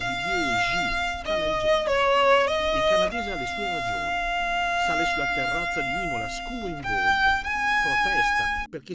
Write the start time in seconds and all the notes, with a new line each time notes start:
0.00 F5
1.25 D#5
1.87 C#5
2.47 D#5
3.11 F5
6.83 G5
7.44 G#5